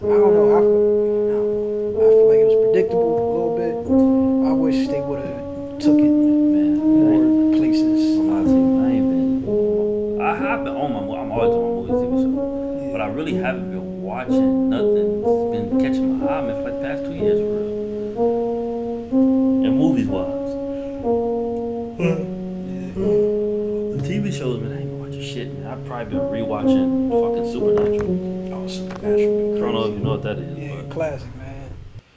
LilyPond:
\new Staff \with { instrumentName = "tuba" } { \time 4/4 \tempo 4 = 62 gis2 a4 ais4 | c'4 cis'4 d'4 dis'4~ | dis'8. c'4 gis4 cis'4 ais16~ | ais16 b16 c'16 cis'4 fis4 c'8 gis8 ais16~ |
ais16 c'8 cis'4 gis4 ais4 c'16~ | c'8. cis'4 ais4 fis4 gis16~ | gis8. cis2~ cis16 cis'8 c'8 | ais8 gis8 fis4 gis4 cis4 | }